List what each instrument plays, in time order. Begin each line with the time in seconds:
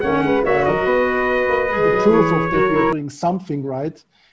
0.00 tuba A#3, clarinet C#4, flute C#5, trumpet F#5
0.23 tuba G#3, flute B4
0.43 tuba A#3, clarinet F#4, flute C#5, trumpet E5
0.64 tuba F#3, flute A#4, trumpet D#5
0.85 tuba B3, flute B4
1.48 tuba A#3
1.68 tuba G#3, clarinet G#4
1.91 tuba F#3
2.09 tuba E3, trumpet C#5
2.50 tuba F#3, clarinet F#4, flute A#4
2.71 clarinet E4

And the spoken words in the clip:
And uh, mm. the proof of that we are doing something right